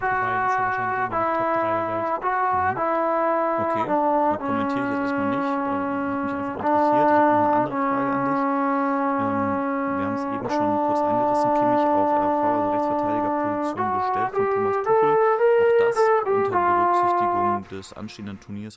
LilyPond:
\new Staff \with { instrumentName = "trombone" } { \time 4/4 \tempo 4 = 109 fis'2 e'2 | fis'4 e'2 d'4 | cis'1 | d'2 cis'2~ |
cis'2. d'4~ | d'1~ | d'4 fis'4 g'4 a'4 | ais'4 a'8 g'8 f'2 | }